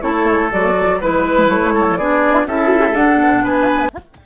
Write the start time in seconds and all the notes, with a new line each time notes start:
0.00 A3 E4 A4 C#5
0.51 F#3 F#4 D5
1.00 G#3 E4 B4
1.48 A3 C#5
1.73 A4
1.97 B3 D4 G#4 D5
2.44 C#4 E4 A4 E5
2.93 D4 F#5
3.43 B3 B4 G#5